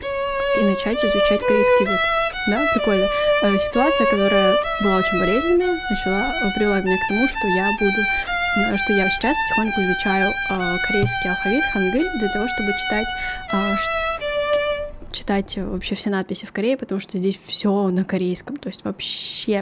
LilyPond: \new Staff \with { instrumentName = "violin" } { \time 4/4 \tempo 4 = 129 cis''2 d''4 b'4 | e''4 fis''8 e''8 d''2 | cis''4 d''4 e''2 | fis''2~ fis''8. a''8 g''8 a''16~ |
a''8. g''4 f''4 g''4 a''16~ | a''8. g''2 fis''4 g''16~ | g''4.~ g''16 fis''2~ fis''16~ | fis''4 e''4. d''4. | }